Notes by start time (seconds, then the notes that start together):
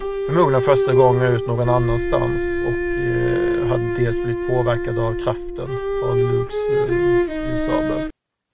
0.00 G4
1.63 F4
5.66 G4
6.49 G#4
6.88 F4
7.28 D#4